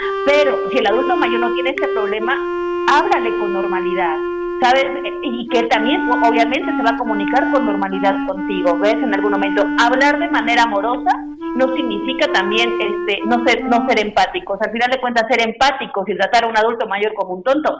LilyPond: \new Staff \with { instrumentName = "clarinet" } { \time 4/4 \tempo 4 = 137 g'2 f'2 | g'4 f'2.~ | f'1~ | f'8 e'8 d'2 cis'4 |
d'2 cis'4 d'4~ | d'1~ | d'2 e'2 | f'2 e'4 c'4 | }